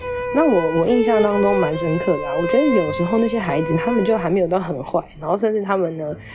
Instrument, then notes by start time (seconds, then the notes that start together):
violin
0.00 B4
0.89 A4
1.30 B4
1.71 C5
3.44 B4